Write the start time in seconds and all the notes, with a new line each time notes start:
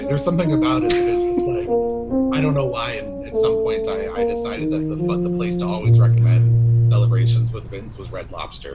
0.00 C#4
0.43 D#4
0.81 F4
1.67 A#3
2.09 C4
2.50 C#4
3.32 A3
4.15 A#3
4.56 D#3
4.98 F3
5.83 A#2